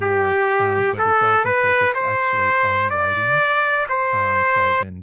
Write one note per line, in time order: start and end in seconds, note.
0.00 0.97 G4
0.98 1.44 A4
1.44 1.93 B4
1.94 2.90 C5
2.90 3.87 D5
3.88 4.83 C5